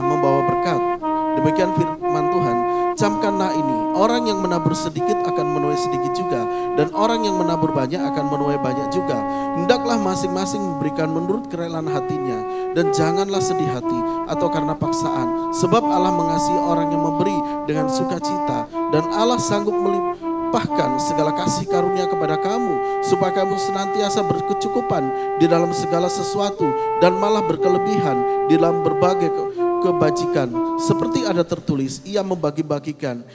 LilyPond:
\new Staff \with { instrumentName = "saxophone" } { \time 4/4 \tempo 4 = 61 f'4 dis'4 f'4 dis'4~ | dis'4 f'2 dis'4 | cis'1 | fis'4 g'8 fis'8 e'8 d'8 e'4 |
d'2 c'8 d'8 e'4 | f'8 e'8 d'4 g'2~ | g'2. a'4 | g'2 f'4 e'4 | }